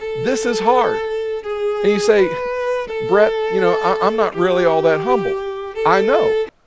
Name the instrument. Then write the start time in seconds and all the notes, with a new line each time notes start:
violin
0.00 A4
1.43 G#4
2.16 B4
2.87 A4
4.32 G4
5.75 A4